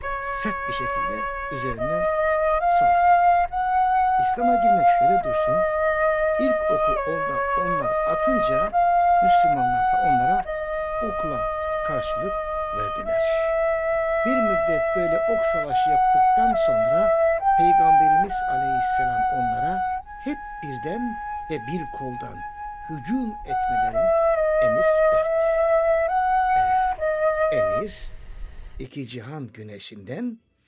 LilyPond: \new Staff \with { instrumentName = "flute" } { \time 4/4 \tempo 4 = 69 cis''2 dis''4 f''4 | fis''4 f''4 dis''2 | cis''4 dis''4 f''4 fis''4 | dis''2. e''4~ |
e''2 fis''4 e''4 | g''4 fis''2 gis''4~ | gis''2. fis''8 e''8 | dis''4 e''4 fis''4 dis''4 | }